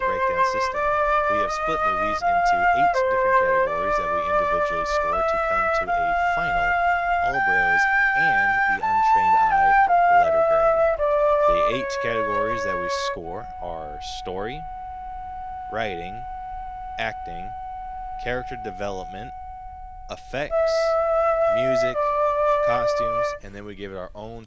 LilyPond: \new Staff \with { instrumentName = "flute" } { \time 4/4 \tempo 4 = 82 c''4 d''4 dis''4 f''4 | c''4 d''2 e''4 | f''2 g''2 | a''4 g''8 f''8 e''4 d''4 |
cis''2 fis''2~ | fis''1~ | fis''1 | e''2 d''2 | }